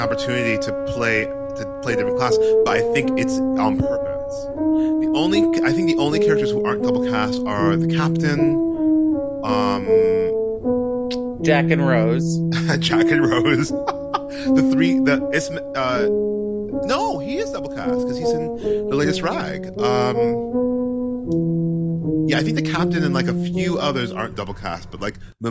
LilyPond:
\new Staff \with { instrumentName = "tuba" } { \time 4/4 \tempo 4 = 79 cis'2~ cis'8 b8 a8 ais8 | c'4 cis'4 dis'4 e'4 | gis4 b4 e4 e'8 dis'8 | cis'8 b8 a4 b4 e4~ |
e4 e'4 cis'4 c'4 | cis'4 gis4 cis'4. b8 | ais8 gis8 fis4 gis8 ais8 b4 | e4 dis4 f4 fis4 | }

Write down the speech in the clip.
opportunity to play to play a different class, but I think it's on purpose. The only I think the only characters who aren't double cast are the captain, um, Jack and Rose. Jack and Rose. the three the it's uh no, he is double cast because he's in the latest rag. Um yeah, I think the captain and like a few others aren't double cast, but like the